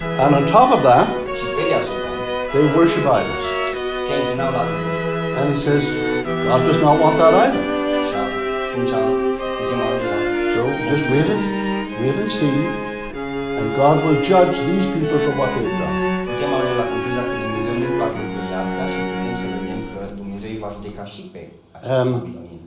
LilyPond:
<<
  \new Staff \with { instrumentName = "violin" } { \time 4/4 \tempo 4 = 96 e''4 dis''4 cis''4 dis''4 | e''4 fis''8 e''8 dis''4 e''4~ | e''4 fis''4 e''4 fis''4 | d''4 e''4 g'4 dis''4 |
f''4 g''4 ais''4 gis''4~ | gis''4 f''2. | fis''4 a''4 gis''2~ | gis''4 fis''2. | }
  \new Staff \with { instrumentName = "violin" } { \time 4/4 b'2 cis''4 b'4~ | b'4 cis''4 b'2~ | b'4. a'8 g'4 a'4 | g'2. c''4~ |
c''8 ais'2~ ais'8 c''4~ | c''4 gis'2. | a'8 b'8 cis''4 d''4 cis''4~ | cis''8 b'8 ais'2. | }
  \new Staff \with { instrumentName = "viola" } { \time 4/4 gis'4 fis'2. | gis'4 fis'2 gis'4~ | gis'4 dis'4 b4 c'4 | d'4 c'2 g'4 |
f'4 dis'2.~ | dis'4 cis'2.~ | cis'4 fis'2. | f'4 cis'2. | }
  \new Staff \with { instrumentName = "cello" } { \time 4/4 e4 b4 ais4 b4 | ais8 gis8 ais4 b4 e4~ | e4 b,4 e4 a4 | b4 c'2. |
d'4 dis'4 g4 gis4~ | gis4 cis2 cis'4 | a8 gis8 fis4 b4 cis'4 | cis4 fis2. | }
>>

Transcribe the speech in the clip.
And on top of that, și pe deasupra they worship idols. se închinau la idoli. And he says, God does not want that either. Și atunci putem ajunge la So just wait and, wait and see, and God will judge these people for what they've done. Putem ajunge la concluzia că Dumnezeu nu-i plac lucrurile astea și putem să vedem că Dumnezeu îi va judeca și pe acești Um.